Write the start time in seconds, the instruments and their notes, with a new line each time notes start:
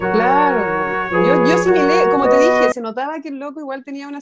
0.00 tuba F#3, trombone F#4, horn A#4, trumpet C#5
1.10 tuba F3, trombone G#4, horn B4
1.65 tuba F#3, trombone F#4, horn A#4
2.21 tuba B3, horn B4, trumpet D#5